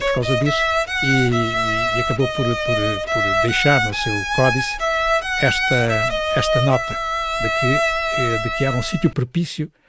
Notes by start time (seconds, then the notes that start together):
0.00 C#5
0.22 D#5
0.45 E5
0.87 F#5
1.31 E5
2.19 D#5
3.06 E5
3.48 F#5
3.92 G#5
4.79 E5
5.21 F#5
5.89 E5
6.10 D#5
6.72 E5